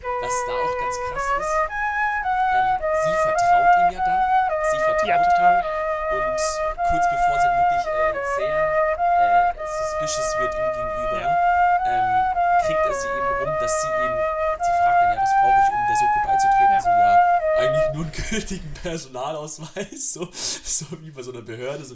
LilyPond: \new Staff \with { instrumentName = "flute" } { \time 4/4 \tempo 4 = 107 b'2 cis''8 dis''8 gis''4 | fis''4 dis''4 f''4 fis''4 | dis''4 f''4 dis''2 | f''2 dis''8 cis''8 dis''4 |
f''4 dis''2. | f''4 fis''4 f''8 dis''8 cis''4 | dis''2 f''4 g''4 | gis''4 g''4 f''4 dis''4 | }